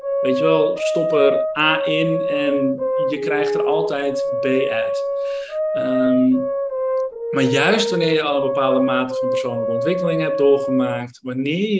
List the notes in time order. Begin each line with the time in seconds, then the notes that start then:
0.00 C#5
0.75 D#5
1.59 C#5
2.77 C5
3.13 G#4
3.92 C#5
5.48 D#5
6.30 C#5
6.70 C5
7.11 A#4
8.25 C#5
9.06 C5
9.44 C#5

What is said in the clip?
Weet je wel, stop er A in en je krijgt er altijd B uit. Um, maar juist wanneer je al een bepaalde mate van persoonlijke ontwikkeling hebt doorgemaakt, wanneer je